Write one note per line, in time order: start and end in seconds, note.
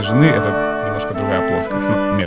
0.00 1.13 D3
0.00 1.10 A3
0.00 1.13 F#4
0.00 1.13 D5
1.12 1.68 A3
1.12 1.67 C4
1.12 1.64 A4
1.12 1.68 E5
1.64 2.21 G3
1.64 2.21 D4
1.64 2.19 B4
1.64 2.21 D5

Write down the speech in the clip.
жены, это немножко другая плоскость. Ну, мне